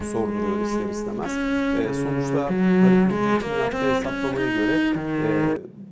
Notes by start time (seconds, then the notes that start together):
0.00 G#3
1.25 C#4
1.85 C#3
2.49 F#3
3.10 G#3
3.41 A#3
3.72 C4
4.04 C#4
4.36 D#4
4.95 D#3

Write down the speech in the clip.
sorduruyor ister istemez. E, sonuçta Haluk Bürümcekçi'nin yaptığı hesaplamaya göre e,